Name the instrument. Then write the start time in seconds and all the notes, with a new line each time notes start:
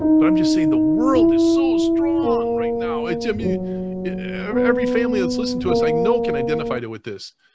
tuba
0.00 D#4
1.13 E4
2.23 A#3
3.43 F#3
4.51 B3
5.67 A#3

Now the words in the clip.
but I'm just saying the world is so strong right now. It's, I mean, every family that's listened to us, I know can identify with this.